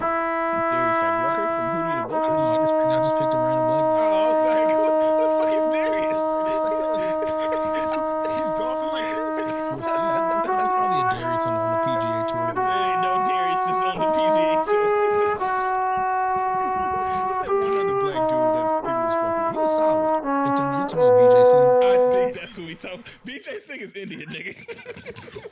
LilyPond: \new Staff \with { instrumentName = "trombone" } { \time 4/4 \tempo 4 = 86 e'2. dis'4~ | dis'1~ | dis'1~ | dis'2 e'4 fis'4 |
e'2 fis'2 | dis'4 gis'4 fis'2~ | fis'4 g'4 dis'4 e'4 | dis'4 cis'4 b2 | }